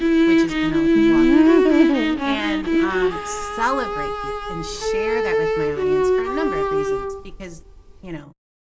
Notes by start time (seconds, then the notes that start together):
0.00 E4
0.48 D#4
0.72 E4
1.46 F#4
1.70 E4
1.93 D#4
2.17 C#4
2.38 D#4
2.66 E4
2.90 F#4
3.10 G#4
4.80 A4
5.76 F#4
6.24 G4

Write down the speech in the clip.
which is Penelope Walker, and um, celebrate you and share that with my audience for a number of reasons. Because, you know,